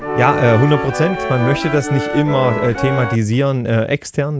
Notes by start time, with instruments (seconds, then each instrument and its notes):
0.00 cello D3, saxophone F#4 A4, trumpet D5
0.44 cello D4
0.69 cello C#4
0.89 cello B3, saxophone D5, trumpet G5
1.12 cello A3, saxophone C#5
1.34 cello B3, saxophone E4 D5
1.58 cello C#4, saxophone E5
1.78 saxophone D4 A4, cello D4, trumpet F#5
2.23 cello G#3, saxophone B4, trumpet E5
2.70 cello A#3, saxophone C#4 C#5, trumpet F#5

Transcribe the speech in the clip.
Ja, 100 äh, Prozent. Man möchte das nicht immer äh, thematisieren äh, extern.